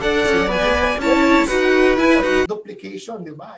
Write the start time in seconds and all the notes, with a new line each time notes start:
0.00 D4 A4 D5 F#5
0.26 C#4
0.46 B3 B4 G#5
0.97 C#4 E4 C#5 A5
1.46 D#4 F#4 B4 F#5
1.97 E4 G#5
2.21 D#4 F#4 F#5